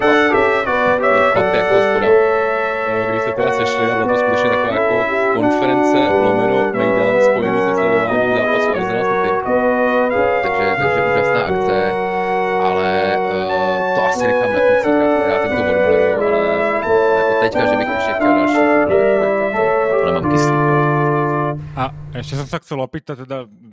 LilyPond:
<<
  \new Staff \with { instrumentName = "trumpet" } { \time 4/4 \tempo 4 = 89 fis''8 e''8 d''8 e''8 fis''4 e''4~ | e''4 fis''4 d''4 e''4 | fis''2 e''4 fis''8 e''8 | dis''4 cis''4 dis''4 f''4~ |
f''4 fis''2. | a''4 gis''4 fis''2 | e''4 a''4 g''4 f''4 | e''2 d''2 | }
  \new Staff \with { instrumentName = "horn" } { \time 4/4 a'4 b'8 cis''8 d''4 cis''4~ | cis''2 b'4 a'8 g'8 | fis'4 b'8 ais'8 b'4 ais'4 | fis'8 gis'8 ais'4 b'4. ais'8 |
b'4 ais'2. | cis''4 b'4 d''2~ | d''4 cis''4 d''8 e''4 d''8~ | d''4 cis''4 a'2 | }
  \new Staff \with { instrumentName = "trombone" } { \time 4/4 a'8 g'8 fis'8 g'8 a'2~ | a'4 fis'2 e'4 | d'2 cis'8 b8 cis'4 | dis'8 e'8 fis'2 gis'8 fis'8 |
gis'4 fis'2.~ | fis'4. b'8 a'4 b'4 | e'2 d'8 e'8 f'8 a'8 | ais'8 e'8 a'8 g'8 f'2 | }
  \new Staff \with { instrumentName = "tuba" } { \time 4/4 d'8 cis'8 b4 fis8 g8 a4~ | a4 ais4 b4 cis'4 | d'4 g2 fis4 | b4 fis4 b4 cis'4 |
cis4 fis2.~ | fis4 b8 cis'8 d'8 cis'8 b8 a8 | gis4 a4 b8 cis'8 d'4 | g4 a4 d2 | }
>>